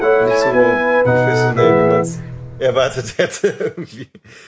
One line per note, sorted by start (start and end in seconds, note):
0.00 0.51 A3
0.00 1.05 E4
0.00 0.53 C#5
0.00 0.26 F#5
0.28 0.41 G#5
0.41 0.52 A5
0.51 1.04 B3
0.51 1.28 B4
0.51 1.04 G#5
1.05 1.57 B2
1.05 1.55 D#4
1.05 1.55 F#5
1.28 1.54 A4
1.55 2.13 E3
1.55 2.07 B3
1.55 2.08 G#4
1.55 2.07 E5